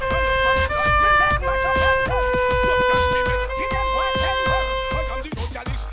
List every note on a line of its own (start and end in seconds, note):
0.00 0.68 C5
0.68 1.38 D5
1.41 2.09 C5
2.09 3.48 B4
3.48 5.22 C5